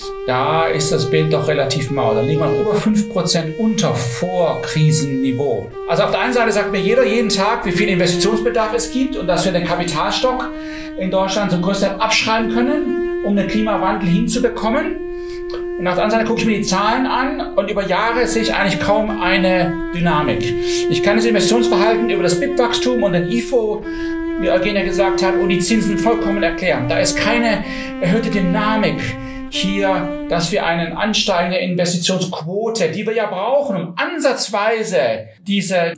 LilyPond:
\new Staff \with { instrumentName = "viola" } { \time 4/4 \tempo 4 = 63 g'2 gis'4 ais'4~ | ais'2 g'2 | f'4 dis'2.~ | dis'4 f'4 e'4 f'4~ |
f'2. e'8 d'8 | e'4 f'2.~ | f'4 e'4 f'4 e'4 | d'4 c'2 d'4 | }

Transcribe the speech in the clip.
Da ist das Bild doch relativ mau. Da liegen wir noch über fünf Prozent unter Vorkrisenniveau. Also auf der einen Seite sagt mir jeder jeden Tag, wie viel Investitionsbedarf es gibt und dass wir den Kapitalstock in Deutschland zum größten Teil abschreiben können, um den Klimawandel hinzubekommen. Und auf der anderen Seite gucke ich mir die Zahlen an und über Jahre sehe ich eigentlich kaum eine Dynamik. Ich kann das Investitionsverhalten über das BIP-Wachstum und den IFO wie Eugenia gesagt hat, und die Zinsen vollkommen erklären. Da ist keine erhöhte Dynamik hier, dass wir eine ansteigende Investitionsquote, die wir ja brauchen, um ansatzweise diese,